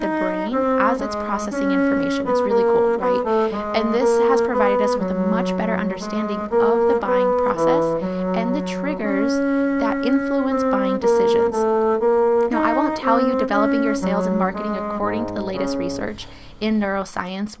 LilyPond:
\new Staff \with { instrumentName = "bassoon" } { \time 4/4 \tempo 4 = 120 dis'4 c'4 gis4 cis'4~ | cis'8 b8 ais4 b8 a8 gis4 | ais4 b4 fis2 | gis4 ais4 b4 e4 |
fis2 cis'2~ | cis'4 c'4 ais4 a4 | ais4 dis'4 c'4 cis'4 | fis4 gis4 gis,4 cis4 | }